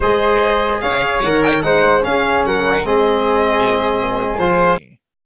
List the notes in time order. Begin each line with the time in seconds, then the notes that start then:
0.00 G#3 G#4 C5 D#5
0.80 C#4 C#5 F5
1.22 D#3 A#4 F#5
1.43 G5
1.62 G#3 D#4 C5 F#5
2.01 C#4 G#4 F5
2.44 F#3 A#4 F#5
2.84 G#3 C4 G#4 D#5
4.37 F3 F4 C5